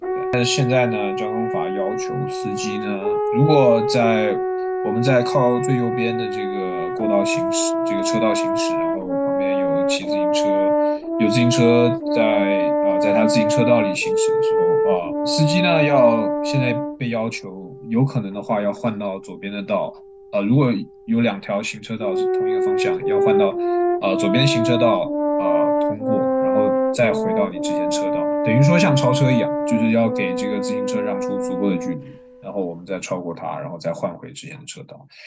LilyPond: \new Staff \with { instrumentName = "horn" } { \time 4/4 \tempo 4 = 60 fis'2. gis'4 | fis'2. e'4~ | e'4 cis'4 d'4 e'4 | d'2 a'4 d'4~ |
d'4 g'2.~ | g'2 fis'4 g'8 f'8 | e'4 d'4 c'4 a8 d'8~ | d'2 b2 | }